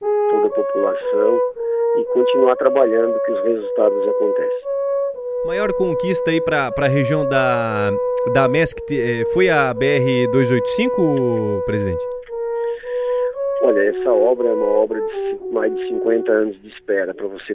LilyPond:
\new Staff \with { instrumentName = "horn" } { \time 4/4 \tempo 4 = 117 gis'4 cis''4 b'4 ais'4 | b'4 cis''2 b'4~ | b'4 cis''4 b'2~ | b'4 cis''2 b'4~ |
b'4 ais'2 b'4~ | b'1 | ais'4 b'4 cis''4 fis'4 | b'4 a'8 g'8 fis'2 | }